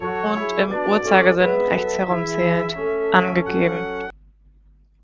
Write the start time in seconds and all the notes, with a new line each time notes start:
0.00 F#3 F#4 A4 C#5
0.35 E4 G#4
0.68 B3 D4 F#4 D5
1.03 A3 C#4
1.37 G#3 B3 B4 E5
1.72 F#3 A4
2.06 E3 E4 G#4
2.74 A3 C#4 A4
3.45 F#3 F#5